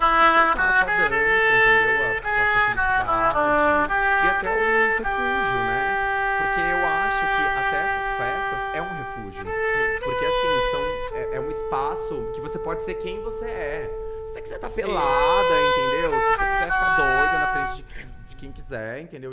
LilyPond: \new Staff \with { instrumentName = "oboe" } { \time 4/4 \tempo 4 = 108 e'4 fis'8 gis'8 a'2 | gis'4 fis'8 e'8 d'4 g'4 | a'4 g'2.~ | g'1~ |
g'4 a'4 b'2 | a'1~ | a'2. b'4~ | b'4 a'8 g'8 fis'2 | }